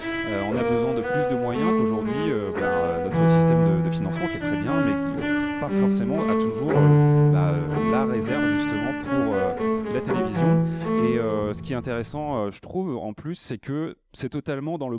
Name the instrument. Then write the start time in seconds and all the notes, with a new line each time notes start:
double bass
0.00 E4
0.55 A#3
1.02 B3
1.54 A3
2.05 G#3
2.60 B3
3.12 E3
4.15 E4
4.40 D4
4.66 C#4
5.21 D4
5.67 G3
6.18 A3
6.72 D3
7.75 A3
8.27 D4
9.06 C#4
9.31 B3
9.58 A3
9.83 G#3
10.12 F#3
10.35 E3
10.84 A3